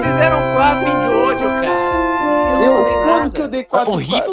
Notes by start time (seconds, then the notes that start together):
0.00 C3 E4 C5 G5
0.55 C4
0.82 D4 F4
1.10 E4 G4
1.38 C4 E4
1.65 F4 A5
1.91 E4
2.20 D4 D5
2.47 C4
2.70 A#3 A#5